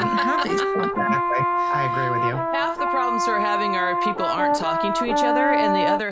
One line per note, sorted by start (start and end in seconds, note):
0.00 0.46 F4
0.48 0.94 G4
0.95 2.33 F4
2.33 2.77 E4
2.77 4.16 F4
4.17 4.37 E4
4.37 4.60 D4
4.61 5.07 E4
5.09 6.00 D4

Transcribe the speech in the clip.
wouldn't have these problems. Exactly. I agree with you. half the problems we're having are people aren't talking to each other, and the other